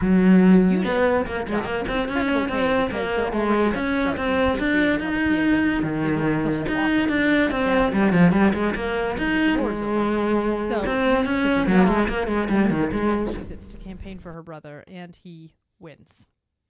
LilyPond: \new Staff \with { instrumentName = "cello" } { \time 4/4 \tempo 4 = 144 fis2 b4 ais8 gis8 | ais8 c'8 cis'4 c'4 ais4 | gis4 cis'4 c'4 d'4 | dis'2 dis2 |
dis'4 d'4 c'4 g8 f8 | g8 gis8 ais4 dis'4 gis4~ | gis2 c'4 cis'4 | fis8 gis8 ais8 gis8 g8 dis8 gis4 | }